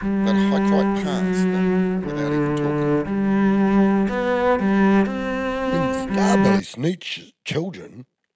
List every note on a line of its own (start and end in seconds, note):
0.01 1.01 G3
1.01 2.03 F#3
2.03 3.05 D3
3.06 4.07 G3
4.08 4.59 B3
4.59 5.06 G3
5.06 6.07 C4
6.09 6.60 G3